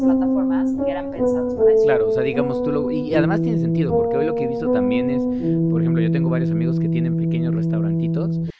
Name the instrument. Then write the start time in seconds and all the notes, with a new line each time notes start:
tuba
0.00 C4
0.78 C#4
1.17 B3
1.57 A3
2.33 B3
3.11 E3
3.89 A#3
4.64 B3
5.40 E3